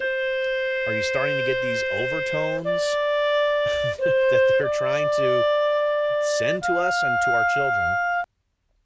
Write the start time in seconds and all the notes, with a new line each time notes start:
0.00 C5
2.64 D5
3.98 C5
4.62 D5
6.61 F5